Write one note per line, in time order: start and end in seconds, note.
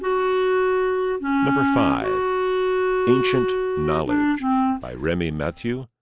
0.00 1.19 F#4
1.19 2.00 C#4
2.00 4.01 F#4
4.05 4.38 D4
4.38 4.78 C4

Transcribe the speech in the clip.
Number 5. Ancient Knowledge by Remy Mathieu,